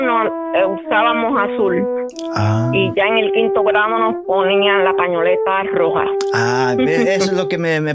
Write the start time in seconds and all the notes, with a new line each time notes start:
0.00 E4
0.83 D#4
1.29 B3
2.12 E4
2.99 G4
3.85 F4
4.23 G4
5.13 A4
5.53 G4